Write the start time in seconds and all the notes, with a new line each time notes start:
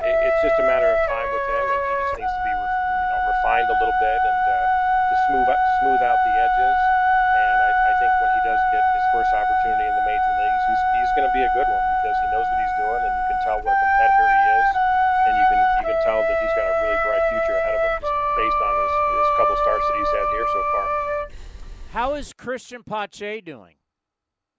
0.00 E5
1.07 C#5
2.18 F#5
13.64 G5
14.73 F#5
15.82 E5
18.01 D5